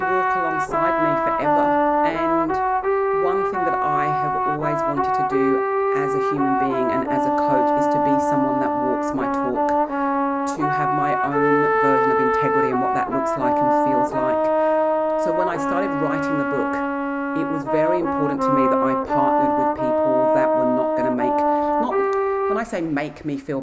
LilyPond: \new Staff \with { instrumentName = "trombone" } { \time 4/4 \tempo 4 = 85 fis'4 e'4 d'4 e'8 fis'8 | g'4 fis'4. e'8 fis'8 g'8~ | g'4 fis'8 e'8 d'2~ | d'4 cis'8 d'8 cis'4 fis'4 |
a'2 fis'8 e'8 d'4 | dis'2 cis'2~ | cis'4 dis'8 cis'8 c'4 d'4 | dis'2 d'4 g'4 | }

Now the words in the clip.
walk alongside me forever. And one thing that I have always wanted to do as a human being and as a coach is to be someone that walks my talk, to have my own version of integrity and what that looks like and feels like. So when I started writing the book, it was very important to me that I partnered with people that were not going to make not when I say make me feel